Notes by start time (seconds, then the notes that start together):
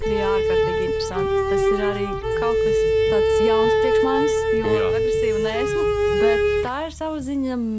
0.02 A4
1.13 G4
2.22 A4
5.53 G#4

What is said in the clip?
Bija ārkārtīgi interesanti. Tas ir arī kaut kas tāds jauns priekš manis, jo Jā. agresīva neesmu. Bet tā ir sava ziņa